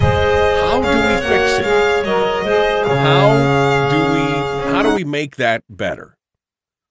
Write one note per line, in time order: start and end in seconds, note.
0.00 0.82 G#3
0.00 1.21 G#4
0.00 0.83 C5
0.00 0.81 D#5
0.82 1.02 C#4
0.82 2.44 C#5
0.82 1.21 F5
1.02 1.22 C4
1.21 1.63 A#3
1.21 1.64 F#4
1.21 1.61 F#5
1.62 2.04 G#3
1.62 2.05 G#4
1.62 2.03 F5
2.04 2.44 F#3
2.04 2.45 A#4
2.04 2.83 D#5
2.44 2.85 G#3
2.44 3.26 G#4
2.44 2.85 C5
2.83 4.58 C#3
2.83 3.27 C#5
2.83 4.77 F5
3.26 4.80 C#4
3.26 4.98 G#4
4.58 4.98 C#4
4.80 4.98 D#4
4.80 4.98 F#5